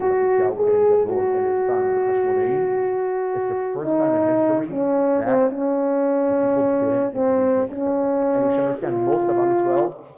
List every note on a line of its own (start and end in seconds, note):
0.00 0.54 F#4
0.56 1.08 G#4
1.08 3.82 F#4
3.82 4.65 D#4
4.69 5.24 C#4
5.24 5.50 C4
5.50 7.13 C#4
7.13 7.68 C4
7.70 8.80 C#4
8.81 9.91 F4